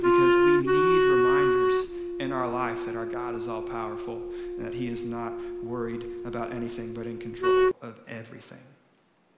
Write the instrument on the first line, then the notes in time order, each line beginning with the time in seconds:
clarinet
0.00 F4
0.64 F#4
1.83 F4
7.40 F#4